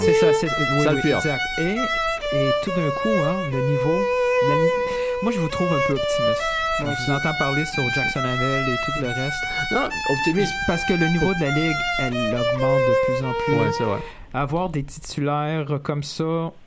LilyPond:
\new Staff \with { instrumentName = "violin" } { \time 4/4 \tempo 4 = 136 a'4 e''4 fis''2 | e''4 d''4 cis''2 | b'1~ | b'8 cis''4 d''4 e''4 fis''8~ |
fis''4. g''4 e''4.~ | e''8 fis''2 a''4 g''8~ | g''2 f''4. dis''8 | d''8 c''4. ais'2 | }